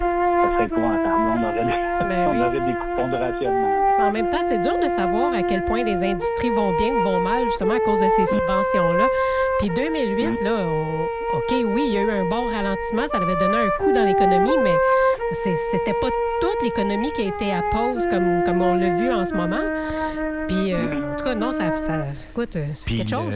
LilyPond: \new Staff \with { instrumentName = "flute" } { \time 4/4 \tempo 4 = 87 f'4 e'4 f'2~ | f'4 g'4 f'2~ | f'4 ais'2 a'4 | c''2 ais'2~ |
ais'2. d''4 | g'4 c''4 ais'2~ | ais'4 gis'4 f'2 | dis'2 d'4 dis'4 | }